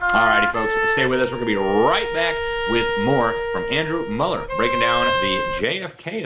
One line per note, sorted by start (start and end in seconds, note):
0.00 0.53 F4
0.53 1.10 A4
1.10 4.48 A#4
4.48 5.61 C5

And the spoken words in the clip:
All righty, folks, stay with us. We're going to be right back with more from Andrew Muller breaking down the JFK